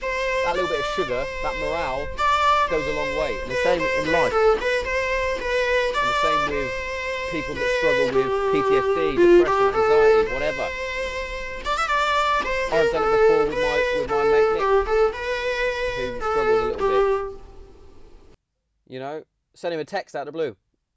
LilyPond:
\new Staff \with { instrumentName = "viola" } { \time 4/4 \tempo 4 = 111 c''4 d''4 c''2 | d''4 c''4. b'8 c''8 b'8 | a'8 b'8 c''4 b'4 d''4 | c''2 b'4 g'4~ |
g'4 f'8 g'8 a'4 c''4~ | c''4. d''16 e''16 d''4 c''8 ais'8 | a'4 b'4 a'4 g'8 a'8 | b'2 a'4 g'4 | }